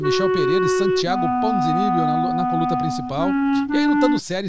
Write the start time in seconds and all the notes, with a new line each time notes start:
0.00 F#4
1.04 B3
3.15 C#4
3.66 D4